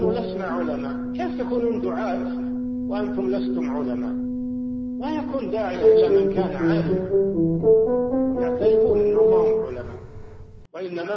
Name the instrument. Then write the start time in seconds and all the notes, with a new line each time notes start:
tuba
0.00 F#3
0.47 B3
5.81 A3
6.08 G3
6.35 F#3
6.59 E3
6.88 F#3
7.10 G3
7.34 E3
7.62 A3
7.85 B3
8.10 C4
8.35 B3
8.62 A3
8.88 G#3
9.14 A3